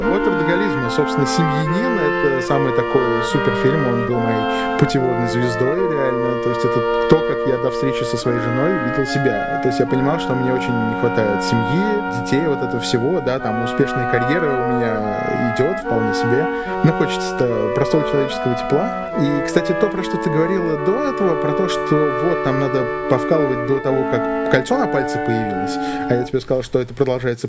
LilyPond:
<<
  \new Staff \with { instrumentName = "flute" } { \time 4/4 \tempo 4 = 73 ais'4 c''2 d''4 | dis''4 f''4. dis''8 d''4~ | d''2 dis''4 f''4 | fis''1~ |
fis''16 dis''2 e''4 fis''8.~ | fis''4~ fis''16 d''4 e''4. d''16~ | d''16 cis''4 d''2~ d''8.~ | d''4 e''4 fis''2 | }
  \new Staff \with { instrumentName = "oboe" } { \time 4/4 f'4. g'8 a'4 ais'4~ | ais'4 c''4 a'4 ais'4~ | ais'2 gis'2 | ais'1~ |
ais'16 fis'2 gis'4 fis'8.~ | fis'16 ais'4 b'2 a'8 gis'16~ | gis'16 a'2.~ a'8.~ | a'1 | }
  \new Staff \with { instrumentName = "clarinet" } { \time 4/4 d'4 c'4 f'2 | g'4 c'4 f'2~ | f'2 dis'4 cis'4~ | cis'1~ |
cis'16 b2. cis'8.~ | cis'16 fis'2 b4 e'8.~ | e'4~ e'16 fis'2~ fis'8.~ | fis'4 cis'4 d'4 cis'4 | }
  \new Staff \with { instrumentName = "bassoon" } { \time 4/4 ais4 a4 f4 ais8 a8 | g4 a4 f4 ais4~ | ais2 c'4 cis'4 | fis1~ |
fis16 b,4 b8 ais8 gis4 ais8.~ | ais16 fis4 b8 a8 gis8 fis8 e8.~ | e16 a4 d2~ d8. | d'4 a4 d2 | }
>>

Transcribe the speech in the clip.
mm. от трудоголизма». Собственно, «Семьянин»— это самый такой суперфильм. Он был моей путеводной звездой, реально. То есть это то, как я до встречи со своей женой видел себя. То есть я понимал, что мне очень не хватает семьи, детей, вот этого всего, да, там успешная карьера у меня идет вполне себе. Но хочется простого человеческого тепла. И, кстати, то, про что ты говорила до этого, про то, что вот нам надо повкалывать до того, как кольцо на пальце появилось, а я тебе сказал, что это продолжается